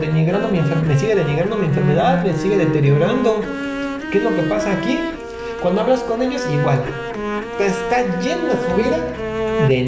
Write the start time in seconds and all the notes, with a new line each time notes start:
0.00 A#3
0.30 C4
0.56 C#4
0.86 C4
1.12 A#3
1.44 G#3
1.71 F#3
2.01 F3
2.25 D#3
2.85 G#3
3.44 C#4
3.99 D#4
4.58 E4
5.14 A#3
6.24 B3
6.89 A#3
7.14 G#3
7.42 A#3
7.98 B3
9.16 A3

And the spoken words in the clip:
denigrando mi enfermedad, me sigue denigrando mi enfermedad, me sigue deteriorando. ¿Qué es lo que pasa aquí? Cuando hablas con ellos, igual. Está llena su vida de